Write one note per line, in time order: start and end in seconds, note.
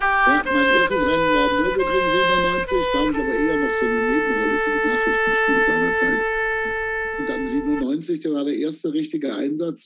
0.00 0.43 G4
0.45 0.90 C5
0.90 1.78 B4
1.78 2.67 C5
2.67 3.12 B4
3.13 7.83 A4